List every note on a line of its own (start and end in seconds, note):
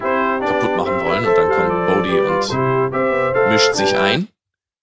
0.00 0.43 C4
0.00 0.40 E4
0.00 1.23 G4
0.00 0.41 C5
0.40 0.85 B3
0.40 0.81 D4
0.40 0.83 D5
0.84 1.05 C4
0.84 1.47 E5
1.05 1.23 B3
1.05 1.24 E4
1.23 1.44 A3
1.23 2.06 A4
1.23 2.07 C5
1.46 1.66 G3
1.46 1.69 F5
1.66 2.08 F3
1.66 2.49 D5
2.06 2.50 G3
2.06 2.27 G4
2.06 2.50 B4
2.27 2.48 F4
2.49 2.92 C3
2.49 2.91 E4
2.49 2.92 G4
2.49 2.90 C5
2.91 3.10 C4
2.91 3.33 G4
2.91 3.75 C5
2.91 3.34 E5
3.10 3.31 B3
3.34 3.75 A3
3.34 3.73 A4
3.34 3.75 F5
3.73 4.17 G3
3.73 3.93 D4
3.73 4.17 B4
3.73 4.17 G5
3.93 4.14 E4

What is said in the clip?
kaputt machen wollen und dann kommt Bodie und mischt sich ein.